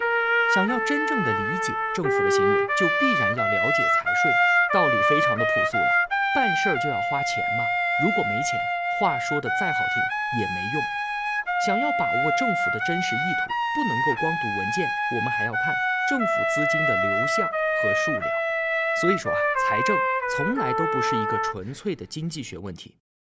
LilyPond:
\new Staff \with { instrumentName = "trumpet" } { \time 4/4 \tempo 4 = 89 ais'4 a'2 g'4 | d''4 e''4 f''4 d''4 | dis''8 f''8 g''4 f''2~ | f''2 fis''4 gis''4~ |
gis''4 f''2 fis''4 | ais''4 gis''2 fis''4 | e''2 dis''4 e''4~ | e''8 d''8 c''4 b'8 a'4. | }